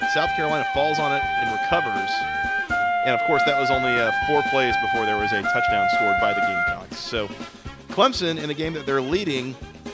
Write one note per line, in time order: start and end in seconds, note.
0.00 2.69 G5
2.69 4.05 F5
4.05 5.42 G5
5.42 6.79 F5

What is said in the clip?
South Carolina falls on it and recovers. And of course, that was only uh, four plays before there was a touchdown scored by the Gamecocks. So Clemson, in a game that they're leading